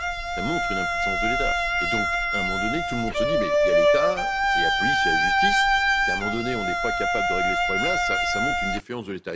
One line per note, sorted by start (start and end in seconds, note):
0.00 3.10 F5
3.14 4.16 D5
4.16 6.20 G5
6.20 8.79 F5